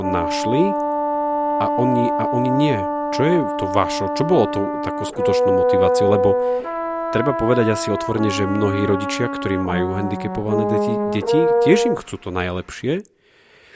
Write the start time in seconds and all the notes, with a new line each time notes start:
0.00 D4
5.13 B3
6.63 E4
8.16 C#4
9.70 F#3
10.45 G#3
11.23 A#3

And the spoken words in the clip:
našli a oni, a oni nie? Čo je to vašo? Čo bolo to takou skutočnou motiváciou? Lebo treba povedať asi otvorene, že mnohí rodičia, ktorí majú handicapované deti, deti tiež im chcú to najlepšie,